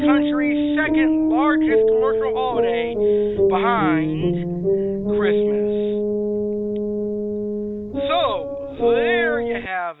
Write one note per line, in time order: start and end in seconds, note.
0.00 0.83 D4
0.87 1.68 D#4
1.68 2.51 A3
2.53 2.94 A#3
2.94 3.36 G#3
3.36 3.77 G3
3.77 4.19 D#3
4.21 4.62 F3
4.62 5.03 G3
5.03 7.93 G#3
7.93 8.76 C#4
8.79 9.62 A#3